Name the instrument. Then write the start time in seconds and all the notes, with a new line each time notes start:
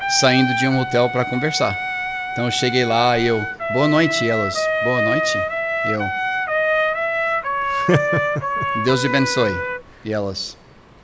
trumpet
0.00 G5
0.70 F#5
3.59 E5
4.54 D#5
5.49 E5
5.99 F#5
6.47 D#5
6.94 E5
7.43 C#5
7.89 D5
8.41 C#5
8.87 B4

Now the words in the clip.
saindo de um hotel para conversar. Então eu cheguei lá e eu, boa noite, e elas, boa noite. E eu, Deus te abençoe. E elas,